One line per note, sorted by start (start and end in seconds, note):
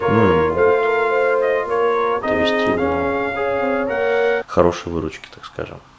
0.00 0.55 A#3
0.00 2.21 F4
0.00 0.54 A#4
0.00 0.55 C#5
0.54 1.65 A3
0.54 0.82 C5
0.54 1.40 F5
0.84 1.08 A#4
1.08 1.64 C5
1.40 1.68 D#5
1.65 2.21 A#3
1.65 2.23 A#4
1.65 2.21 C#5
2.21 2.78 C4
2.21 2.77 D#4
2.21 3.34 G#4
2.21 2.77 D#5
2.77 3.33 C#4
2.77 3.61 C#4
2.77 3.88 F5
3.35 3.87 G#4
3.35 4.42 C#5
3.61 3.88 C4
3.87 4.42 A#3
3.87 4.42 A#4
3.87 4.42 F#5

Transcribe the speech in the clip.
ну, и могут довести до хорошей выручки, так скажем.